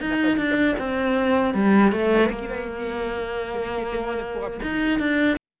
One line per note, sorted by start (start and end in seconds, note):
0.00 0.37 D#4
0.37 0.75 D4
0.78 1.53 C4
1.53 1.92 G3
1.92 2.29 A3
2.29 4.60 A#3
4.62 4.99 D#4
4.99 5.37 D4